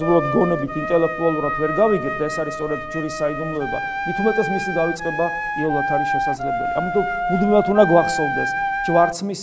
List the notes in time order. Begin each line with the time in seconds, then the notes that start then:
0.00 D5
0.66 D#5
3.59 G5
4.97 G#5
5.67 G5
6.38 F5
7.74 G5